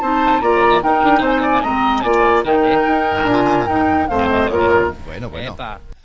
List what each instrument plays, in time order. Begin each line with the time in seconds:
0.00 bassoon C4, clarinet D#4, oboe C5, flute A5
0.41 bassoon A#3, clarinet F4, oboe D5, flute A#5
0.82 clarinet D#4, bassoon D#4, oboe A#4, flute G5
1.03 bassoon D4
1.20 bassoon C4, oboe C5, flute G#5
1.42 oboe D5
1.62 bassoon G#3, clarinet C4, oboe D#5, flute A#5
2.01 bassoon A#3, clarinet F4, oboe D5, flute G#5
2.43 bassoon D#3, clarinet D#4, oboe A#4, flute G5
2.87 bassoon D#4
3.23 bassoon D4, clarinet F4, flute G#5
3.66 clarinet D#4, bassoon D#4, flute G5
4.07 bassoon A3, clarinet C4, oboe C5, flute F5
4.29 flute D#5
4.47 bassoon A#3, clarinet F4, oboe A#4, flute C#5